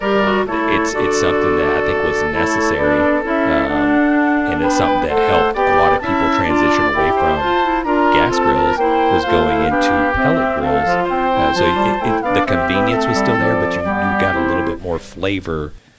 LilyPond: <<
  \new Staff \with { instrumentName = "flute" } { \time 4/4 \tempo 4 = 130 d''4 cis''4 d''2~ | d''4 cis''4 d''4 e''4 | fis''2 g''4 fis''4 | g''4 a''2 g''4 |
a''4 ais''4 a''4 g''4 | f''2 e''4 f''4 | g''4 a''4 g''8 f''8 e''4~ | e''4 d''2 c''4 | }
  \new Staff \with { instrumentName = "oboe" } { \time 4/4 ais'4 a'2.~ | a'1~ | a'2 b'4 c''4 | d''4 e''4 d''4. c''8~ |
c''4 ais'4 a'8 ais'8 c''4~ | c''4 g'2 a'4 | c''2~ c''8 d''8 g'4 | a'2 g'2 | }
  \new Staff \with { instrumentName = "clarinet" } { \time 4/4 g'8 fis'8 e'4 fis'2~ | fis'4 e'4 d'4 e'4 | d'2. a'4 | g'4 e'4 f'4 g'4 |
f'8 e'8 f'2 e'4 | f'8 e'8 d'4 c'4. f'8~ | f'8 e'8 f'4 e'8 d'8 c'4~ | c'2 b4 e'4 | }
  \new Staff \with { instrumentName = "bassoon" } { \time 4/4 g4 a4 d2~ | d4 a4 b4 cis'4 | d'2 b4 a4 | b4 cis'4 d'4 e'4 |
f'4 d'4 c'4 ais4 | a4 b4 c'4 a8 f8 | c'4 f8 g8 a8 b8 c'8 b8 | a8 g8 f4 g4 c4 | }
>>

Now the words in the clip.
uh, it's it's something that I think was necessary um, and it's something that helped a lot of people transition away from gas grills was going into pellet grills. Uh, so it, it, the convenience was still there, but you, you got a little bit more flavor